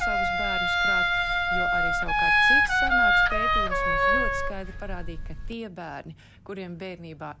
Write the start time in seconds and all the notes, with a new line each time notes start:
0.00 F5
2.08 G#5
2.69 F#5
2.90 F5
3.29 D#5
3.69 C#5